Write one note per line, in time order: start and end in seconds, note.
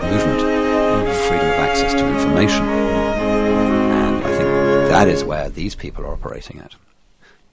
0.00 1.05 C4
0.00 1.04 D#4
0.00 2.66 G#4
0.00 1.05 D#5
1.04 3.14 C#4
1.04 2.11 C#4
1.04 2.10 F5
2.11 3.14 G#3
2.11 4.21 D#5
2.66 3.18 A#4
3.14 4.19 G#2
3.14 4.22 C4
3.14 3.68 G#4
3.68 4.21 F#4
4.21 5.30 C#3
4.21 5.28 G#3
4.21 5.27 F4
4.21 5.27 C#5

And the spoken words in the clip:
movement, freedom of access to information. Uh, and I think that is where these people are operating at.